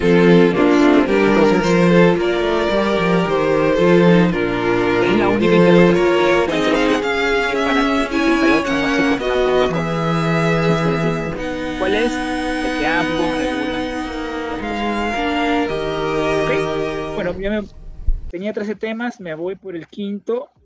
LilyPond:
<<
  \new Staff \with { instrumentName = "violin" } { \time 4/4 \tempo 4 = 111 a'4 f'4 ais'4 c''4 | d''2 c''2 | ais'2 c''4 cis''4 | dis''8 f''16 fis''16 f''4 e''4 gis''4 |
fis''4 dis''4 e''2~ | e''4 fis''2.~ | fis''2. f''4~ | f''4 dis''2. | }
  \new Staff \with { instrumentName = "violin" } { \time 4/4 f'4 d'4 g'8 ais'4 a'8 | ais'2. a'4 | f'2 a'4 ais'4 | gis'2. cis''4~ |
cis''4 b'2.~ | b'1~ | b'1 | ais'1 | }
  \new Staff \with { instrumentName = "viola" } { \time 4/4 c'4 ais8 c'8 d'4 f'4~ | f'4 g'2 f'8 dis'8 | d'2 f'2 | dis'4 cis'2 e'4 |
cis'4 fis'4 gis'2~ | gis'4 dis'2.~ | dis'1 | d'4 g'2. | }
  \new Staff \with { instrumentName = "cello" } { \time 4/4 f4 ais8 a8 g4 f4 | ais8 a8 g8 f8 dis4 f4 | ais,2 f4 ais4 | c'4 cis'2. |
ais4 b4 e2~ | e4 b2.~ | b2 ais4 gis4 | ais4 dis2. | }
>>